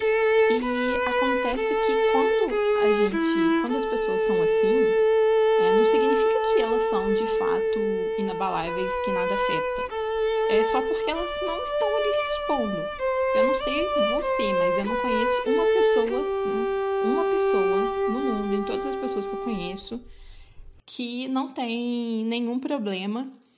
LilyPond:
\new Staff \with { instrumentName = "violin" } { \time 4/4 \tempo 4 = 97 a'4 b'4. a'4. | gis'4 e'4 a'2~ | a'1~ | a'2 b'2 |
a'2 d''2~ | d''4 c''4 d''4 c''4 | b'4 a'4 g'2~ | g'1 | }